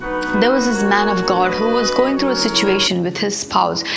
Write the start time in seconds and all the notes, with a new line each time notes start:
0.00 B3 D#4 F#4 B4
0.72 A#3 F#4 C#5
1.42 B3 B4 D#5
2.16 F#3 A#4 C#5
2.52 E4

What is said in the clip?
there was this man of God who was going through a situation with his spouse